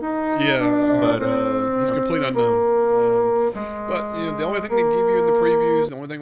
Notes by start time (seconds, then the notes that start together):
0.00 D#4
0.58 D4
1.18 C4
2.33 A#3
3.55 G#3
4.69 A#3